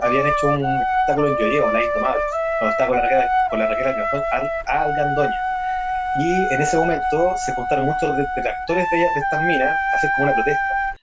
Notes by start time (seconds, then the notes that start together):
0.00 D5
0.61 F#5
1.16 D5
2.31 E5
2.90 F#5
3.48 E5
4.65 F#5
8.67 A5
9.20 G5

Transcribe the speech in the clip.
habían hecho un espectáculo en Yoyeo, La Indomables, cuando estaba con la Raquel, con la Raquel Algandoña- Al- Algandoña. Y en ese momento se juntaron muchos detractores de, ella- de estas minas a hacer como una protesta.